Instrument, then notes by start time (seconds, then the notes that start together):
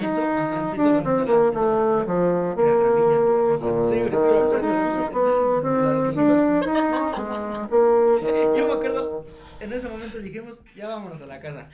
bassoon
0.00 D#4
0.76 D4
1.04 C4
1.26 A#3
1.54 A3
2.06 F3
2.55 A#3
3.60 A#2
4.10 D#3
4.60 D#4
5.12 B3
5.62 C4
6.15 D4
6.65 D#4
7.16 G#3
7.70 A#3
8.20 D#3